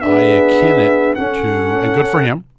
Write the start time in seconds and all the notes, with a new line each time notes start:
0.00 B3 D4 G#4 E5
1.15 C#4 A4 F#5